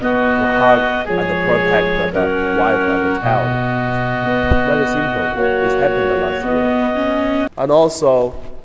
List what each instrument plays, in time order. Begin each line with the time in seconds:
0.00 viola B3, tuba B3, oboe F#4, clarinet D#5
1.04 tuba F3, viola G#3, oboe G#4, clarinet C#5
2.12 tuba F#3, viola C#4, oboe F#4, clarinet A#4
3.21 tuba B2, viola B3, clarinet D#5
4.23 tuba B3
5.34 viola F#3, tuba A#3, clarinet C#5
6.40 viola B3, tuba B3, clarinet D#5
6.95 viola C#4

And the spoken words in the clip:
to hug and protect the wife and the child. Very simple. It happened last year. And also